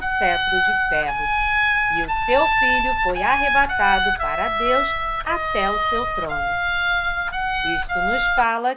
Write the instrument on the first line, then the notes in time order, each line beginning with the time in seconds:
oboe
0.00 F#5
1.07 G#5
2.07 A5
3.14 G#5
3.68 F#5
4.19 E5
5.24 D#5
6.28 F5
7.32 F#5
7.89 F5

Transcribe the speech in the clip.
cetro de ferro. E o seu filho foi arrebatado para Deus até o seu trono. Isto nos fala